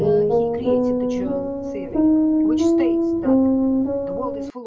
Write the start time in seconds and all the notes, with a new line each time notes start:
0.00 G#3
0.29 A#3
0.64 B3
1.26 C#4
1.94 D#4
2.58 E4
3.24 C4
3.84 C#4